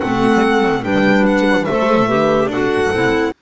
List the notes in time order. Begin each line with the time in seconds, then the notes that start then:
0.00 A3 C4 A4 F#5
0.83 G3 D4 B4 G5
1.26 F#5
1.64 A3 A4 C5 E5
2.07 G4 B4
2.46 D4 F#4 A4 F#5
2.91 C4 E4